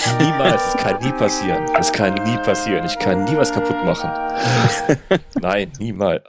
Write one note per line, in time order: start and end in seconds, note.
0.00 0.48 D#4
0.00 0.99 A#4
0.00 1.00 D5
0.00 0.97 G5
0.48 0.98 B3
0.97 1.46 C4
0.97 2.96 D#4
0.97 1.98 G4
0.97 1.47 G#5
1.46 1.95 A#3
1.46 1.97 G5
1.96 2.95 G#3
1.96 2.95 C5
1.96 3.94 F5
2.95 3.92 A#3
2.95 3.95 D4
2.95 4.92 A#4
3.92 4.90 D#3
3.92 4.93 A#3
3.92 4.96 G5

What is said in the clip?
Niemals, es kann nie passieren. Das kann nie passieren. Ich kann nie was kaputt machen. Nein, niemals.